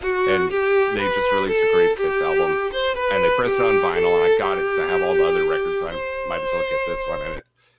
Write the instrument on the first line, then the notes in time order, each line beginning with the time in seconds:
violin
0.02 F#4
0.50 G4
0.97 B4
1.47 A4
1.97 G4
2.72 C5
2.94 B4
3.44 G4
3.94 A4
4.41 G4
5.90 C5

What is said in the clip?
and they just released a great hits album, and they pressed it on vinyl, and I got it because I have all the other records, so I might as well get this one. And it,